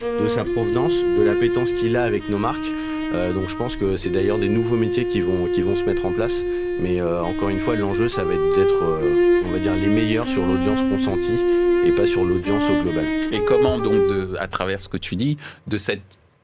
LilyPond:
\new Staff \with { instrumentName = "viola" } { \time 4/4 \tempo 4 = 135 ais4 f'2.~ | f'4 dis'2.~ | dis'4 f'2.~ | f'1~ |
f'16 dis'4. f'8 g'4.~ g'16~ | g'16 f'4 dis'4.~ dis'16 c'4~ | c'4 f'2. | d'4 dis'4 gis'4 g'4 | }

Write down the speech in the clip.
de sa provenance, de l'appétence qu'il a avec nos marques. Euh, donc je pense que c'est d'ailleurs des nouveaux métiers qui vont, se mettre en place. Mais euh, encore une fois, l'enjeu, ça va être d'être, euh, on va dire, les meilleurs sur l'audience consentie et pas sur l'audience au global. Et comment donc, à travers ce que tu dis, de cette